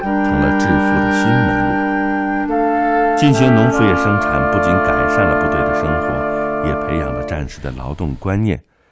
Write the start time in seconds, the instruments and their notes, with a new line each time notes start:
0.00 bassoon G3, clarinet D4, oboe A#4, flute G5
2.46 bassoon A3, oboe A4, flute F5
3.29 clarinet C#4, oboe G4, flute E5
3.71 oboe F4, flute D5
4.14 bassoon D3, clarinet A3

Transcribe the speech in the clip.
成了致富的新门路。进行农副业生产，不仅改善了部队的生活，也培养了战士的劳动观念，